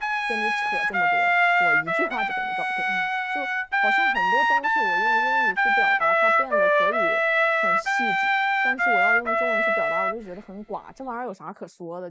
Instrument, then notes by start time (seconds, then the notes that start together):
trumpet
0.00 G#5
0.93 F5
1.86 E5
2.10 F#5
2.18 G5
2.29 F#5
3.71 G5
4.14 A#5
4.63 A5
5.56 G5
5.99 E5
6.50 D5
6.92 E5
7.85 G5
8.78 F5
9.25 E5